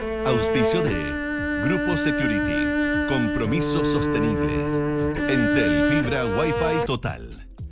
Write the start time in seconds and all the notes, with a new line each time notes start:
0.00 A3
0.90 D4
3.44 D3
5.18 D4
6.04 A#3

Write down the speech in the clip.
Auspicio de Grupo Security. Compromiso sostenible. Entel Fibra Wi-Fi Total.